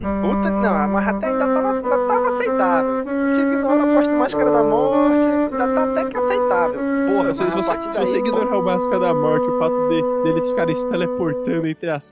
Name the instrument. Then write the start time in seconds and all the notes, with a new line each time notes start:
bassoon
0.02 G3
1.22 C4
1.82 B3
2.44 C4
3.04 C#4
3.66 D4
4.31 D3
4.90 D4
5.50 C4
6.13 B3
6.73 C#4
7.36 E4
7.97 B3